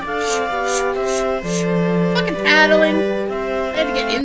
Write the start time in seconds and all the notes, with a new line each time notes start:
0.00 D4 A4 D5 F5
0.28 C4
0.49 B3 G4
0.94 C4 C5 E5
1.41 F3 A4 D5
2.31 G3 G4 B4
3.28 C4 C5 E5
3.74 A3 C4 F5